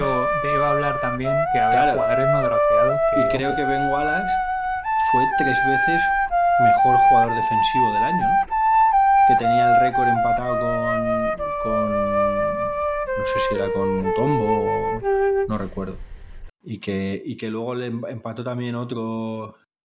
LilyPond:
\new Staff \with { instrumentName = "flute" } { \time 4/4 \tempo 4 = 124 d''2~ d''8 e''8 fis''4 | e''4 d''4 e''4 fis''4~ | fis''2 a''4 g''4~ | g''4 f''4 g''4 a''4~ |
a''4 g''8 a''4 g''4 f''8~ | f''8 g''8 f''8 dis''2 d''8~ | d''2. c''4 | ais'4 a'2 g'4 | }